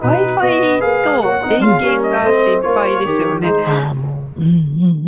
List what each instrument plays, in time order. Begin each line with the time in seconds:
0.00 tuba B2, trombone D#4, horn F#4, trumpet B4
0.40 tuba B3, trombone F#4, horn B4, trumpet D#5
0.79 tuba A#3, trombone G#4, trumpet F5
1.02 tuba G#3
1.21 tuba A#3, trombone F#4, horn C#5, trumpet F#5
1.42 tuba C4, trombone D#4, horn D#5
1.60 tuba C#4, trombone F4, horn G#4, trumpet F5
1.81 tuba G3, trombone C#4, horn A#4
2.03 trumpet D#5
2.22 tuba A3, trombone C4, horn C5
2.61 tuba A#3, trombone F4, trumpet C#5
3.04 tuba D#3, trombone G4, horn A#4
3.42 tuba G#3, trombone D#4, horn G#4, trumpet C5